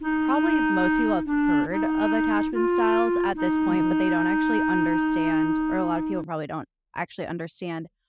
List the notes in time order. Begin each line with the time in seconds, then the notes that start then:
0.00 D#4
1.24 D4
1.69 D#4
2.51 F4
3.34 D#4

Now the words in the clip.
probably most people have heard of attachment styles at this point, mm-hmm. but they don't actually understand, or a lot of people probably don't actually understand